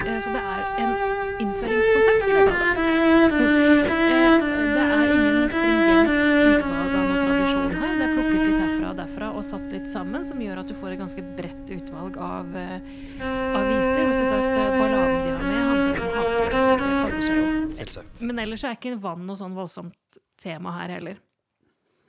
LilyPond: \new Staff \with { instrumentName = "cello" } { \time 4/4 \tempo 4 = 109 g'2. a'4 | g'8 f'8 e'4 d'4 e'4 | d'2 e'4 d'4 | cis'2 dis'2 |
cis'1~ | cis'1 | c'1 | cis'4 ais4 c'8 cis'8 dis'4 | }